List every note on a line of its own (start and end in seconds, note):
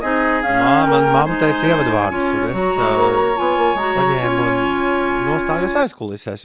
0.00 0.43 C4
0.00 0.43 D#4
0.00 0.84 G#4
0.00 0.42 D#5
0.42 0.84 C#4
0.42 1.24 C#4
0.42 0.81 F5
0.81 1.26 A#3
0.81 1.24 A#4
0.81 1.23 G5
1.24 2.09 G#3
1.24 2.08 D#4
1.24 2.08 C5
1.24 2.50 G#5
2.09 2.51 C#4
2.09 2.51 F4
2.09 5.83 C#5
2.51 2.74 F#3
2.51 3.34 F#4
2.51 3.37 A#5
2.75 2.95 G#3
2.95 3.36 A#3
3.35 3.57 B3
3.35 3.76 F4
3.35 3.77 G#5
3.57 3.74 A#3
3.74 3.94 G#3
3.74 4.19 F#4
3.74 4.18 A#5
3.94 4.15 F#3
4.18 5.83 C#4
4.18 5.83 F4
4.18 5.83 G#5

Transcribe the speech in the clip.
Un mā, man mamma teica ievadvārdus, un es uh, paņēmu un nostājos aizkulisēs.